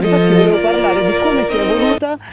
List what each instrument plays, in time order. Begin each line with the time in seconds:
0.00 cello F3, viola F4, violin A4 D#5
0.50 cello A#3, violin A#4 D5
1.49 cello C4, viola D#4, violin D#5
1.75 violin A4